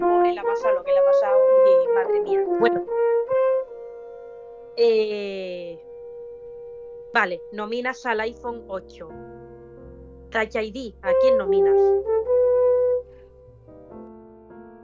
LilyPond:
\new Staff \with { instrumentName = "horn" } { \time 4/4 \tempo 4 = 147 f'4 ais'8 c''8 cis''4 c''4~ | c''8 ais'8 gis'8 g'8 f'4 ais'4 | c''4 ais'2.~ | ais'1~ |
ais'1~ | ais'1~ | ais'2. c''4 | g'4. a'8 b'2 | }